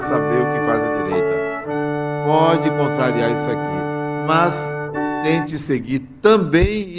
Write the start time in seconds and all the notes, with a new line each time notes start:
0.00 D3 F#4 A4 D5
0.57 D4
1.10 A3 C#4 E5
1.64 D3 D4 F#5
4.93 D4 F#4 A5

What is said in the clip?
saber o que faz a direita. Pode contrariar isso aqui, mas tente seguir também